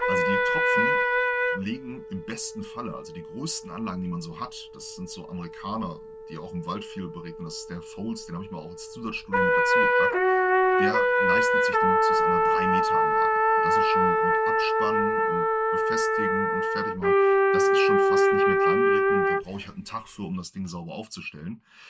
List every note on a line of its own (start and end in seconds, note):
0.00 1.60 B4
1.60 9.30 A4
9.32 10.13 B4
10.14 10.93 F#4
10.93 11.73 B4
11.73 17.00 A4
17.02 19.45 G4